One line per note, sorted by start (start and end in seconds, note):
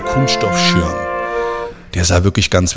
0.00 0.44 A3
0.00 1.69 F4
0.00 1.29 C5
0.00 0.86 F5
0.44 0.86 F3
0.86 1.71 A#3
0.86 1.71 D5
1.30 1.72 A#4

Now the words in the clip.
Kunststoffschirm Der sah wirklich ganz